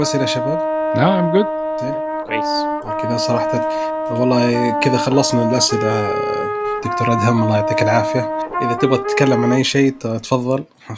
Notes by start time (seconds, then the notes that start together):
0.00 D#4
2.27 D4
2.87 D#4
4.52 D4
5.13 D#4
5.69 G#4
6.83 F4
7.36 D#4
8.53 F4
8.78 G4
9.04 G#4